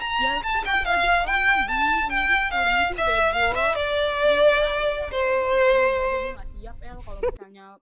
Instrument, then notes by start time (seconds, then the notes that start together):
violin
0.00 A#5
0.43 A5
0.65 G5
0.85 F5
1.26 G5
1.68 A5
2.09 G5
2.50 F5
2.97 E5
3.32 F5
3.55 E5
3.75 D5
5.11 C5